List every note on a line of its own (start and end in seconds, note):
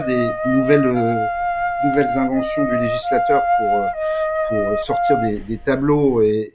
0.00 0.92 D#5
0.93 2.31 F5
2.31 3.00 D#5
3.01 3.93 F5
3.93 4.85 D#5
4.86 5.32 F5